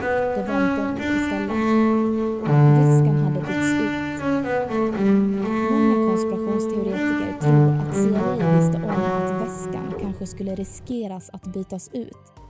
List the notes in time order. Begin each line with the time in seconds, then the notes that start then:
0.00 B3
0.47 C#4
0.98 D4
1.48 A3
2.46 D3
3.46 D4
4.20 C#4
4.44 B3
4.69 A3
4.95 G3
5.43 A3
6.92 D4
7.41 D3
7.92 G3
8.18 F#3
8.41 E3
8.93 F#3